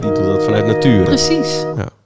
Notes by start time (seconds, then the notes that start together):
0.00 D#3 A#3 F#4 D#5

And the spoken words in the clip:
die doet dat vanuit nature. Precies. Ja.